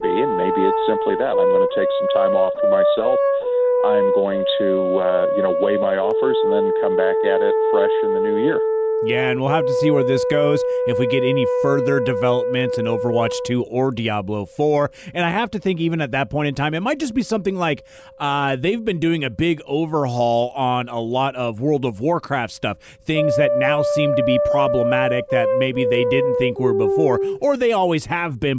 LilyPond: \new Staff \with { instrumentName = "horn" } { \time 4/4 \tempo 4 = 70 a'4. b'8 cis''4 d''8 cis''8 | b'4 cis''2 a'4~ | a'2. b'4~ | b'1 |
c''1~ | c''1~ | c''2. d''4~ | d''4. c''8 b'4 g'4 | }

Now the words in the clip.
be. And maybe it's simply that I'm going to take some time off for myself. I'm going to, uh, you know, weigh my offers and then come back at it fresh in the new year. Yeah, and we'll have to see where this goes if we get any further developments in Overwatch 2 or Diablo 4. And I have to think, even at that point in time, it might just be something like uh, they've been doing a big overhaul on a lot of World of Warcraft stuff, things that now seem to be problematic that maybe they didn't think were before, or they always have been,